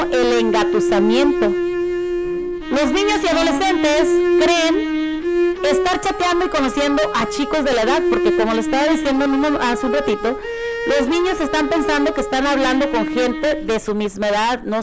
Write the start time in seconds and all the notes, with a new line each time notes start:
0.00 F4
2.61 D#4
3.29 C#4
3.62 D#4
3.93 F4
4.55 D#4
5.22 F4
5.56 F#4
5.91 G#4
7.84 F4
8.47 D#4
9.14 G#4
10.43 A#4
11.09 G#4
12.41 D#4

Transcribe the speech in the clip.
el engatusamiento. Los niños y adolescentes creen estar chateando y conociendo a chicos de la edad, porque como le estaba diciendo hace un ratito, los niños están pensando que están hablando con gente de su misma edad, no